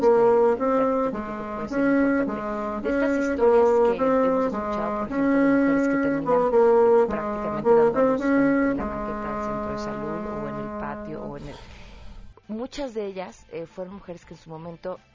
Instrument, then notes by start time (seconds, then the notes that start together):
bassoon
0.00 A#3
0.58 C4
1.11 G#3
1.69 C#4
2.26 G#3
2.81 C#4
3.38 A#3
3.97 C4
4.51 G#3
5.08 C#4
6.24 B3
6.50 A#3
7.07 G#3
7.63 A#3
7.94 C4
8.18 C#4
8.78 G#3